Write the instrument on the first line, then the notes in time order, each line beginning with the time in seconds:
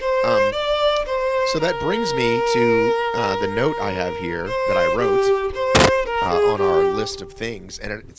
violin
0.00 C5
0.52 D5
1.06 C5
1.58 A#4
4.46 C5
4.98 G4
5.54 C5
6.05 A#4
6.30 G#4
6.57 G4